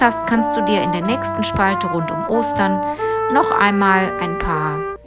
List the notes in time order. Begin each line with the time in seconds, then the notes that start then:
0.00 E4
0.35 D4
1.00 E4
1.66 F4
1.98 E4
2.32 D4
2.98 A4
3.64 G4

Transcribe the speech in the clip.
hast, kannst du dir in der nächsten Spalte rund um Ostern noch einmal ein paar